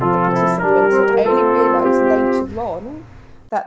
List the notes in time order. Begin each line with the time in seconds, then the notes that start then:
0.00 F3 C4 F4 A4
0.32 E4
0.58 G3 D4 A#4
0.66 G4
0.90 C4
1.11 A#3
1.24 A3 C4 F4 A4
1.53 A#3
1.83 C4 G4